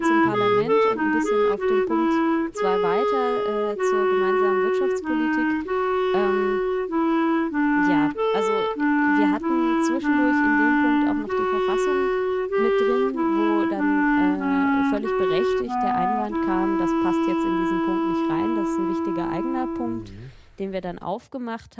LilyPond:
\new Staff \with { instrumentName = "clarinet" } { \time 4/4 \tempo 4 = 96 e'8 gis'8 a'8 dis'8 gis'8 fis'8 e'4 | gis'2 fis'2 | dis'4 fis'2 e'4 | d'4 a'4 d'4 e'4 |
d'2 fis'2 | g'4 e'4 d'4 cis'4 | fis'4 b4 e'2~ | e'1 | }